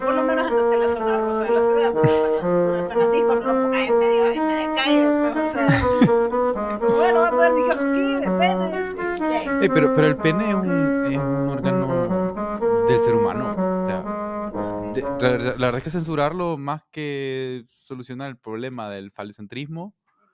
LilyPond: \new Staff \with { instrumentName = "bassoon" } { \time 4/4 \tempo 4 = 124 c'4 ais4 a4 ais4 | dis4 f4 ais4 c'4 | ais4 dis'4 d'4 dis'8 cis'8 | b8 ais8 b8 gis8 ais4 b4 |
cis'4 fis4 fis'8 f'8 dis'8 cis'8 | c'4 gis4 cis'4 cis4 | fis8 f8 fis8 gis8 ais4. gis8 | fis4 gis4 gis,4 cis4 | }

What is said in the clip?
por lo menos antes de la zona rosa de la ciudad, donde están, la- donde están las discos, no lo pongas en media, en media calle, pues, o sea... Es como, bueno, voy a poner mi kiosco aquí de penes y ya. Eh, pero, pero el pene es un, es un órgano del ser humano. pues, O sea, No, sí. de- la, verdad- la verdad es que censurarlo más que solucionar el problema del falocentrismo,